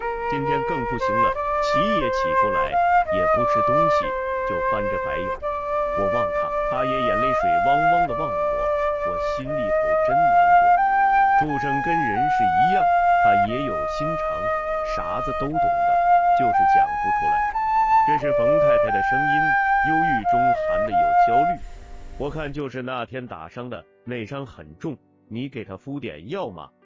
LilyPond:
\new Staff \with { instrumentName = "flute" } { \time 4/4 \tempo 4 = 89 ais'4. c''8 d''4 c''4 | f''8 dis''8 d''4 c''2 | d''2 dis''4 f''4 | d''2 dis''4 f''4 |
g''4 gis''4 fis''4 f''4 | dis''2. f''4~ | f''8 g''8 gis''4 a''4 d''4 | g''2 f''8 dis''8 f''4 | }